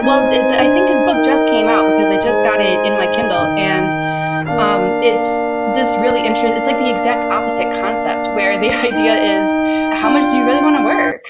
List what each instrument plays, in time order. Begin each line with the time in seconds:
0.00 tuba C4, trombone D#4, horn C5, trumpet G#5
0.58 tuba D4
1.11 tuba D#4, horn A#4, trumpet G5
2.24 tuba G#3, horn C5, trumpet G#5
3.33 tuba D#3, horn A#4, trumpet G5
4.45 tuba A#3, trombone D4, trumpet F5
8.90 tuba D#4, trombone D#4, trumpet G5
10.01 tuba D4, trombone F4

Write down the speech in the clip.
Well, it, I think his book just came out because I just got it in my Kindle. And um, it's this really interesting, it's like the exact opposite concept where the idea is how much do you really want to work?